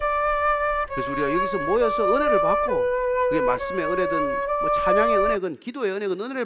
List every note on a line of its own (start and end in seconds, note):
0.00 0.87 D5
0.88 1.78 C#5
1.80 2.68 D5
2.68 3.57 B4
3.58 4.47 C#5
4.47 5.36 D5